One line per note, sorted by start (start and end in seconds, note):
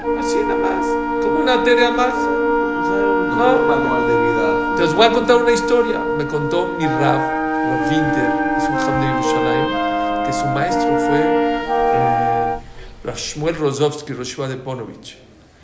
0.00 6.79 A#3
0.00 6.77 D4
0.00 8.71 A#4
0.00 6.79 F5
6.79 10.66 D#4
6.79 7.76 D#4
6.79 9.70 G5
7.77 8.72 D4
8.71 9.20 C4
8.71 10.64 C5
9.22 9.68 A#3
9.68 10.65 G#3
9.68 11.64 F5
10.66 11.61 A#3
10.66 11.64 D4
10.66 12.60 A#4
11.61 12.58 D#3
11.61 12.61 A#3
11.61 12.60 G5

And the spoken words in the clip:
así nada más. Como una materia más. O sea, No, No. como un manual de vida. Entonces voy a contar una historia. Me contó mi Rav, Rav Winter, es un Ham de Jerusalén, que su maestro fue eh, Rav Shmuel Rozovsky, Rosh Hashanah de Ponovich.